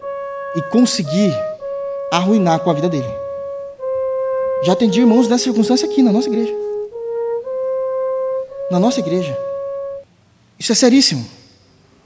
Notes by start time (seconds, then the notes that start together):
0.00 C#5
1.04 D#5
1.58 C#5
3.78 C5
4.81 A#4
5.34 G#4
6.91 A#4
7.43 C5
8.48 C#5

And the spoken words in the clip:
e conseguir arruinar com a vida dele. Já atendi irmãos nessa circunstância aqui na nossa igreja. Na nossa igreja. Isso é seríssimo.